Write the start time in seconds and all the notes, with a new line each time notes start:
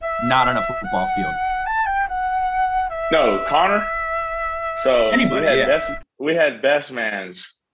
0.01 E5
0.83 F#5
1.66 A5
1.86 G5
2.07 F#5
2.89 E5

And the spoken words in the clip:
not on a football field? No, Connor so Anybody, we had yeah. best we had best man's